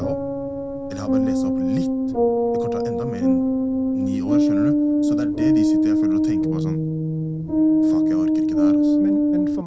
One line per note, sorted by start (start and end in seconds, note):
0.00 1.06 C#4
1.06 2.13 C4
2.14 3.19 A#3
3.19 4.27 C4
4.27 5.34 D4
5.36 6.41 D#4
6.41 7.48 D#3
7.48 8.54 D#4
8.54 9.61 D4